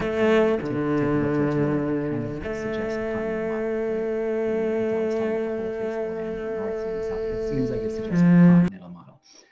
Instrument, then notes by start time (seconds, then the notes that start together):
cello
0.00 A3
0.61 D3
2.43 A3
8.10 F3